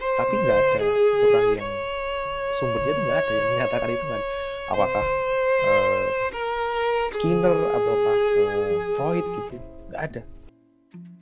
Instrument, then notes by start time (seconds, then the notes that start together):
violin
0.00 C5
0.79 G#4
1.59 C#5
4.73 C5
6.32 A#4
7.12 G#4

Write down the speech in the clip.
tapi nggak ada orang yang sumbernya tuh nggak ada yang menyatakan itu kan apakah uh, Skinner ataukah uh, Freud gitu nggak ada